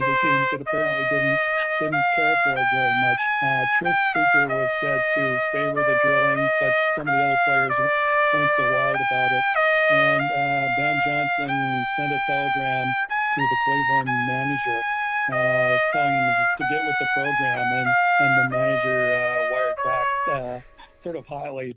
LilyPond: \new Staff \with { instrumentName = "trumpet" } { \time 4/4 \tempo 4 = 94 c''4 dis''2 f''4 | g''4 gis''4 g''8 f''8 dis''4~ | dis''4 d''4 dis''4 f''4 | d''2 g''4 dis''4 |
f''2 g''2~ | g''8 gis''8 ais''4 gis''2 | dis''4 f''4 fis''4 gis''8 fis''8 | f''4 dis''2 cis''4 | }